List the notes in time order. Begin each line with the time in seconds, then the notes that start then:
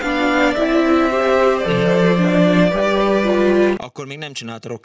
0.00 B3 D4 D5 F5
0.54 C4 E4 E5
1.09 G4 C5
1.58 A4 D5
1.65 F3
2.17 D4
2.69 G3 G4 B4
3.23 F4